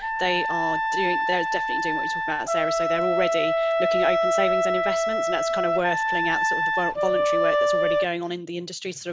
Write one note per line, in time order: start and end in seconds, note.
0.00 2.46 A5
2.46 5.79 E5
5.82 6.93 A5
6.94 8.05 D5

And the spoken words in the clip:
they are doing, they're definitely doing what you're talking about, Sarah. So they're already looking at open savings and investments, and that's kind of worth pulling out sort of the voluntary work that's already going on in the industry to sort